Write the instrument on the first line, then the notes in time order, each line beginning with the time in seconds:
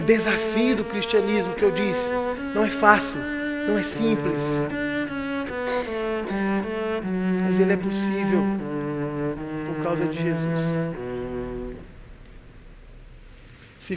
cello
0.00 A3
0.78 A#3
1.60 B3
2.36 C#4
3.13 D4
3.94 D3
4.70 D4
5.08 C#4
5.49 B3
5.85 A3
6.29 G3
6.63 A3
7.02 F#3
7.82 G3
8.59 D3
9.36 D#3
10.14 E3
10.96 B2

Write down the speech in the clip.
desafio do cristianismo que eu disse, não é fácil, não é simples, mas ele é possível por causa de Jesus. Se